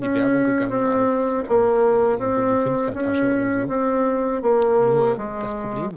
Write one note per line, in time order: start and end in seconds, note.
0.00 0.69 C#4
0.69 1.43 C4
1.48 2.18 A#3
2.18 2.92 C4
2.93 3.67 C#4
3.68 4.42 C4
4.42 5.16 A#3
5.17 5.91 G#3